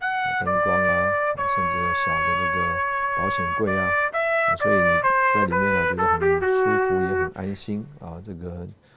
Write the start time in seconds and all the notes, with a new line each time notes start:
0.00 F#5
0.45 D5
1.37 C#5
3.66 D5
4.12 E5
4.60 D5
5.03 C5
5.51 B4
5.98 A4
6.21 G4
6.41 F#4